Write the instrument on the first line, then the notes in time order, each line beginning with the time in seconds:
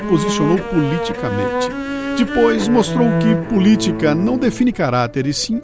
cello
0.00 G#3
0.59 A#3
1.15 B3
1.71 C#4
2.28 D4
2.63 D3
2.85 E3
3.45 A2